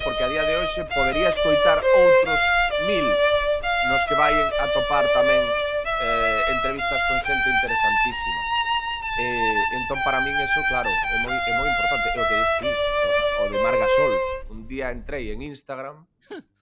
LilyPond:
\new Staff \with { instrumentName = "violin" } { \time 4/4 \tempo 4 = 133 dis''2 f''8 dis''8 d''4 | c''4 f''4 d''2 | f''4 e''4 d''2~ | d''4 e''2 f''4 |
g''4 a''4 ais''2 | a''2 g''2 | a''8 g''8 f''2 e''4 | d''2 c''2 | }